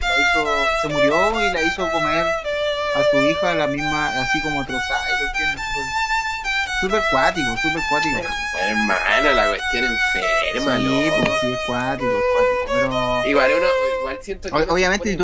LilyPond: \new Staff \with { instrumentName = "violin" } { \time 4/4 \tempo 4 = 135 f''4 e''4 d''8 e''8 f''8 g''8 | e''4. d''2~ d''8~ | d''8 g''2 fis''4. | g''8 a''2 g''8 fis''8 e''8~ |
e''8 fis''8 g''8 a''4 gis''4.~ | gis''8 e''4 fis''4. e''8 dis''8~ | dis''2. b'4~ | b'8 cis''8 dis''4 c''2 | }